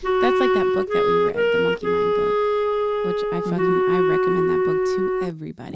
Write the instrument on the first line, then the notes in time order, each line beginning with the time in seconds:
clarinet
0.02 F#4
0.87 G#4
1.34 A#4
1.81 G#4
3.55 F#4